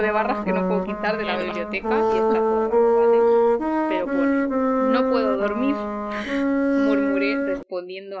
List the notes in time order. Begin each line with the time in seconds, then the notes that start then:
0.00 G#3
0.44 F#3
0.85 G#3
1.82 A3
2.69 A#3
3.58 D#4
4.05 C#4
4.48 C4
5.39 G#3
6.24 C#4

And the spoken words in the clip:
de barras que no puedo quitar de la biblioteca y está forrado, ¿vale? Pero pone, no puedo dormir, murmuré respondiendo